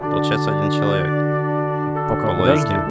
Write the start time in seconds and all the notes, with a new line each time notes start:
0.00 D3 D4 F#4 D5
1.95 A4
2.44 E4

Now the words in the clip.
Получается один человек. Пока По подожди. логике.